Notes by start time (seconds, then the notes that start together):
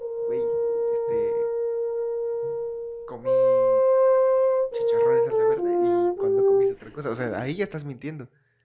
0.00 A#4
3.23 C5
4.72 A#4
5.30 A4
5.57 F4
6.17 G4